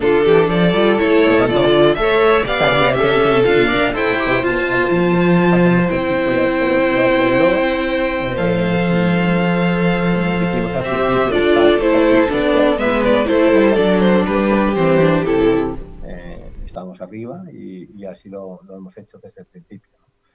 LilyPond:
<<
  \new Staff \with { instrumentName = "violin" } { \time 4/4 \tempo 4 = 122 a'4 d''4 cis''4 d''4 | e''4 f''4 e''4 f''4 | g''4 a''2. | g''1~ |
g''4 f''2.~ | f''2 e''4 d''4 | c''4 d''4 e''8 d''8 c''4 | d''8 c''8 b'4 c''4 a'4 | }
  \new Staff \with { instrumentName = "violin" } { \time 4/4 f'8 g'8 a'2. | cis''4 d''4 a'4. d''8 | c''1~ | c''1~ |
c''1~ | c''2. a'4~ | a'2 b'4 a'4~ | a'4 g'2. | }
  \new Staff \with { instrumentName = "viola" } { \time 4/4 d'4. f'8 e'4 f'4 | a'4 g'2 f'8 ais'8 | a'8 g'8 f'2. | e'1~ |
e'4 a'2.~ | a'2 g'4 f'4 | e'4 d'4 b4 e'4 | d'2 c'8 d'8 e'4 | }
  \new Staff \with { instrumentName = "cello" } { \time 4/4 d8 e8 f8 g8 a4 d4 | a4 b4 cis'4 d'4 | e'4 f'4 f2 | c'1~ |
c'4 f2.~ | f2 c'4 d'4 | a4 b4 gis4 a8 g8 | fis4 g4 e4 c4 | }
>>